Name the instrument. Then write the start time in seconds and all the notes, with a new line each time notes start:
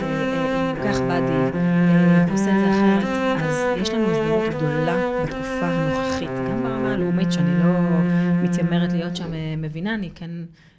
cello
0.00 C4
0.78 C3
1.52 F3
2.29 G3
3.01 C4
3.40 B3
3.80 A3
4.52 B3
5.30 C4
6.23 C3
6.98 F3